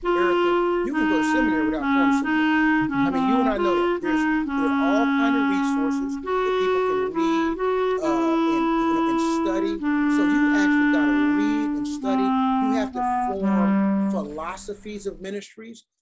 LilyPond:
\new Staff \with { instrumentName = "clarinet" } { \time 4/4 \tempo 4 = 135 f'2 dis'2 | cis'4 dis'4. cis'8 c'4 | f'4 dis'4 cis'2~ | cis'2 fis'2 |
e'4 fis'4 e'2~ | e'2 d'2~ | d'2. c'4~ | c'4 b4 g2 | }